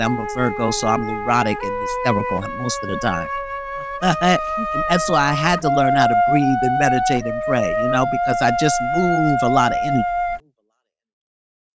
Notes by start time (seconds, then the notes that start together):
0.01 G#4
1.59 B4
2.40 C#5
4.00 D#5
5.62 F5
6.38 F#5
7.20 D#5
7.98 F5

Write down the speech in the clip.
I'm a Virgo, so I'm neurotic and hysterical most of the time. And that's why I had to learn how to breathe and meditate and pray, you know, because I just move a lot of energy. I move a lot of energy.